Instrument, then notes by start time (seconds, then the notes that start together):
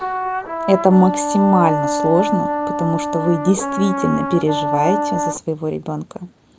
trombone
0.00 F#4
0.46 E4
0.89 D4
3.59 C#4
4.46 D4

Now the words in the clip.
Это максимально сложно, потому что вы действительно переживаете за своего ребенка.